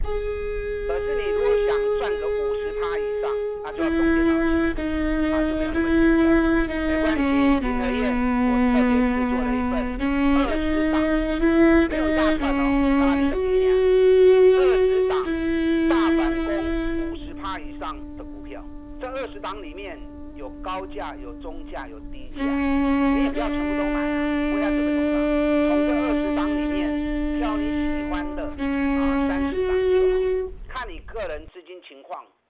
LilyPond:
\new Staff \with { instrumentName = "viola" } { \time 4/4 \tempo 4 = 63 gis'1 | e'4 dis'4 e'4 dis'8 cis'8 | b2~ b8 cis'8 dis'4 | e'8 dis'8 cis'4 fis'2 |
e'2 d'2~ | d'2.~ d'8 cis'8~ | cis'8 d'2.~ d'8~ | d'2 cis'4 fis'4 | }